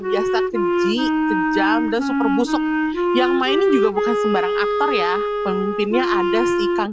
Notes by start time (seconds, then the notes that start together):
0.00 F#4
0.51 F4
0.94 D#4
1.96 C#4
2.44 D#4
2.93 F4
3.44 G4
3.93 G#4
5.90 F4